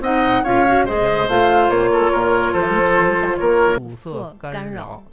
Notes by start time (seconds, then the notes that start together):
0.00 C4 D#4 D#5 F#5
0.43 C#4 F4 C#5 F5
0.67 F#4
0.85 G#3 G#4 C5 D#5
1.27 A3 F4 F5
1.69 A#3 C#5
1.92 A4
2.11 A#2 A#4
2.52 F3 A4 C5
3.36 A#3 A#4 C#5